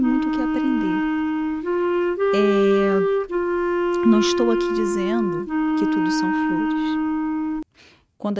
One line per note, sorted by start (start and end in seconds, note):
0.00 1.62 D#4
1.62 2.16 F4
2.16 3.25 G4
3.29 5.45 F4
5.45 7.63 D#4